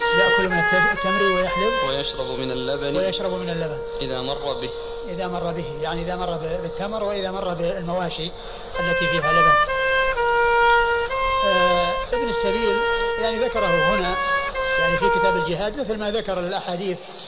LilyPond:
\new Staff \with { instrumentName = "oboe" } { \time 4/4 \tempo 4 = 124 ais'4 gis'4 cis''4 c''4 | ais'1~ | ais'1~ | ais'1~ |
ais'2 c''4 d''4 | c''4 ais'2 c''4~ | c''4 ais'2. | c''4 cis''4 c''4 ais'4 | }